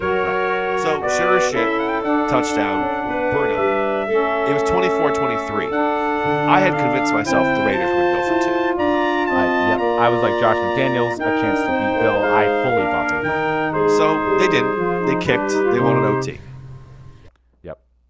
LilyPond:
<<
  \new Staff \with { instrumentName = "trumpet" } { \time 4/4 \tempo 4 = 118 cis''2 d''4 e''8 fis''16 g''16 | fis''2. e''4~ | e''2.~ e''16 fis''8.~ | fis''4~ fis''16 f''4 g''4 a''8.~ |
a''4~ a''16 ais''4 a''4 ais''8.~ | ais''2 g''2 | f''2 g''4 c''4~ | c''2 b'4 c''4 | }
  \new Staff \with { instrumentName = "clarinet" } { \time 4/4 ais'2 b'4 a'4~ | a'2 b'2 | a'1~ | a'2~ a'16 c''4.~ c''16~ |
c''4~ c''16 d''4 dis''4 d''8.~ | d''2 ais'4 c''4~ | c''4 ais'2 gis'4~ | gis'2 g'2 | }
  \new Staff \with { instrumentName = "saxophone" } { \time 4/4 fis'2. e'4 | d'1 | cis'2.~ cis'16 d'8.~ | d'2~ d'16 e'4 f'8.~ |
f'1~ | f'2 dis'2~ | dis'4 d'4 dis'2~ | dis'4 f'8 dis'8 d'8 dis'16 f'16 dis'4 | }
  \new Staff \with { instrumentName = "tuba" } { \time 4/4 fis2 b4 cis'4 | d'4. cis'8 b8 a8 g4 | a2.~ a16 d'8.~ | d'16 d4 d'4 c'4 f'8.~ |
f'16 e'4 d'4 c'4 ais8.~ | ais2 dis'8 d'8 c'8 ais8 | gis4 ais4 dis4 gis4 | g4 f4 g4 c4 | }
>>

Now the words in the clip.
Right. So sure as shit, touchdown, Bruno. It was 24-23. I had convinced myself the Raiders were going to go for two. I yep. I was like Josh McDaniels, a chance to beat Bill. I fully thought they were. So they didn't. They kicked. They wanted OT. Yep.